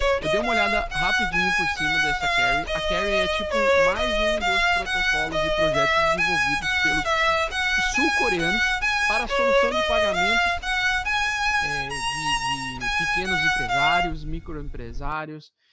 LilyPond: \new Staff \with { instrumentName = "violin" } { \time 4/4 \tempo 4 = 136 cis''8 dis''8 f''4 fis''4 gis''4 | fis''4 f''4 dis''2 | cis''4 dis''4 f''4 fis''4 | dis''4 e''4 gis''4 fis''4 |
e''4 fis''4 gis''4 fis''4 | gis''4 cis''4 dis''4 f''4 | fis''4 gis''2 ais''4~ | ais''4 gis''4 fis''4 f''4 | }